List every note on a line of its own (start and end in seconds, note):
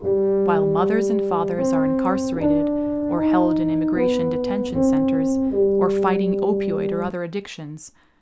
0.02 1.57 G3
1.57 2.36 C4
2.39 3.15 D4
3.15 3.94 D#4
3.94 4.73 B3
4.74 5.51 C4
5.51 7.09 G3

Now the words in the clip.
While mothers and fathers are incarcerated or held in immigration detention centers or fighting opioid or other addictions,